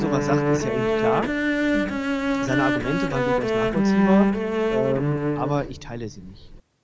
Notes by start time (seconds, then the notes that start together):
0.00 D3
0.60 A3
1.26 D4
1.89 C#4
2.48 D4
2.83 C#4
3.11 B3
3.41 A3
3.74 G3
4.33 A3
4.97 D3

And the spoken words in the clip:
sowas sagt, ist ja irgendwie klar. Mhm. Seine Argumente waren durchaus nachvollziehbar, ähm, aber ich teile sie nicht.